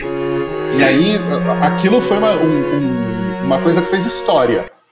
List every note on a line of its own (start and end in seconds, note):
0.00 0.47 C#3
0.00 0.49 F4
0.00 1.39 G#4
0.00 4.68 C#5
0.47 0.94 D#3
0.47 0.92 F#4
0.92 1.86 F3
0.92 1.86 G#4
1.42 1.87 A#4
1.86 2.80 C#3
1.86 2.32 F#4
1.86 2.81 B4
2.34 2.81 F4
2.81 3.73 F#3
2.81 4.68 F#4
2.81 4.68 A#4
3.73 4.67 A#3